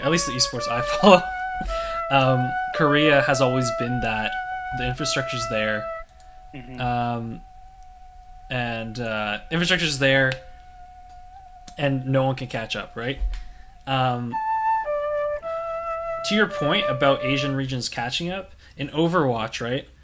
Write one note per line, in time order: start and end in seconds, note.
0.00 0.55 C#5
0.55 1.10 D5
1.10 1.65 F#5
1.67 2.22 E5
2.22 2.73 F#5
2.73 3.29 D5
3.30 3.85 E5
3.85 4.95 F#5
4.96 6.02 E5
6.02 14.28 F#5
14.32 14.84 A5
14.84 15.39 D5
15.41 16.48 E5
16.48 17.58 D5